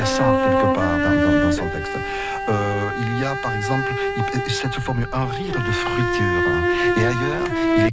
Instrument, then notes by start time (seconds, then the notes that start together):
cello
0.00 C4
0.78 D4
1.60 G4
5.52 F4
7.49 E4